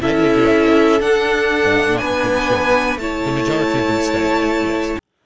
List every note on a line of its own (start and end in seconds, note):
0.00 1.00 C#4
0.00 0.99 E4
0.00 2.00 A4
0.00 1.01 E5
0.99 2.99 D4
0.99 2.00 D4
0.99 1.97 F#5
1.97 2.95 B3
1.97 3.00 B4
1.97 2.97 G#5
2.95 4.95 A3
2.95 4.99 E4
2.95 4.99 C#5
2.95 4.99 A5